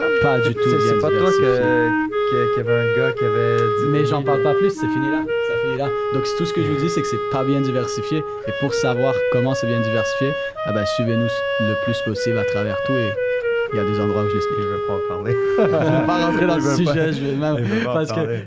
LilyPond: \new Staff \with { instrumentName = "clarinet" } { \time 4/4 \tempo 4 = 114 ais'4 gis'4 g'4 dis'4 | gis'4 ais'4 gis'2 | g'4 dis'4 ais'4 gis'4~ | gis'1 |
cis''8 ais'8 b'4 cis''2 | dis''4 cis''2 b'4 | cis''4 b'8 ais'8 gis'2~ | gis'4 g'4 dis'2 | }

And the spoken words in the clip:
pas du tout C'est bien c'est pas toi diversifié. que- qu'il y avait un gars qui avait dit. Mais j'en parle pas plus, c'est fini là. Ça finit là. Donc tout ce que je vous dis, c'est que c'est pas bien diversifié. Et pour savoir comment c'est bien diversifié, ah ben, suivez-nous le plus possible à travers tout et, Il y a des endroits où je Il l'explique. veut pas en parler. je vais pas rentrer dans Il le sujet, pas- je vais même, pas parce parler.